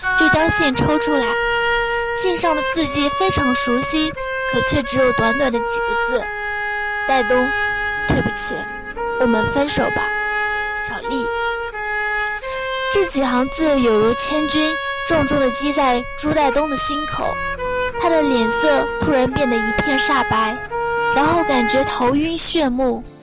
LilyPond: \new Staff \with { instrumentName = "oboe" } { \time 4/4 \tempo 4 = 87 fis'8 gis'8 ais'2~ ais'8 c''8 | cis''2 c''4 cis''4 | ais'4 gis'2.~ | gis'4 ais'4 gis'2 |
ais'4 gis'4 c''4 cis''4~ | cis''2.~ cis''8. ais'16 | dis''4 cis''8 b'8 ais'2 | gis'2 ais'4 gis'4 | }